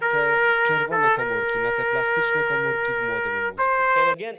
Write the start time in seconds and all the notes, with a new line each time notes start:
0.01 A#4
0.91 A4
1.17 A#4
3.58 C5